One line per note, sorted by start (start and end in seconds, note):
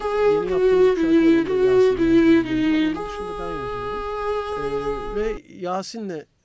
0.00 0.47 G#4
0.48 0.96 F#4
0.96 1.45 E4
1.46 1.95 F#4
1.98 2.44 E4
2.44 2.93 D#4
2.94 5.37 G#4